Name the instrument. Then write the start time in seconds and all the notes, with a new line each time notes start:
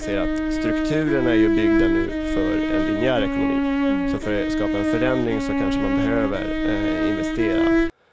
viola
0.00 D#4
1.06 E4
2.08 D#4
3.13 C#4
4.22 D#4
5.28 C#4
6.32 D#4
7.37 E4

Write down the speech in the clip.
ser att strukturerna är ju byggda nu för en linjär ekonomi. Mm. Så för att skapa en förändring så kanske man behöver eh, investera